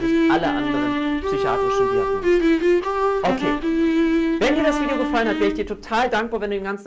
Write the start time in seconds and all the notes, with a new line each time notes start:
0.00 E4
0.43 D4
1.22 G4
2.23 F4
2.40 E4
2.60 F4
2.83 G4
3.25 C4
3.40 D4
3.62 E4
4.41 D4
5.22 D#4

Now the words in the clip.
Sicht alle anderen psychiatrischen Diagnosen. Okay. Wenn dir das Video gefallen hat, wäre ich dir total dankbar, wenn du dem Ganzen